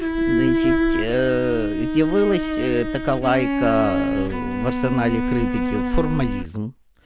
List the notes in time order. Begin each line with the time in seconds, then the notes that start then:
0.00 E4
1.08 D#4
3.21 C#4
4.31 B3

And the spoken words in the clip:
Значить, е, з'явилась е, така лайка в арсеналі критиків формалізм.